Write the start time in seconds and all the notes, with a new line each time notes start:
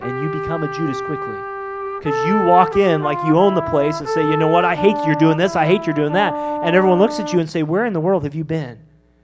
0.01 G4
2.04 A4
2.71 G4
3.02 F4
3.36 E4
4.04 A4
4.75 D4
5.39 E4
6.07 D4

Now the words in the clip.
And you become a Judas quickly because you walk in like you own the place and say, you know what, I hate you're doing this, I hate you're doing that. And everyone looks at you and say, where in the world have you been?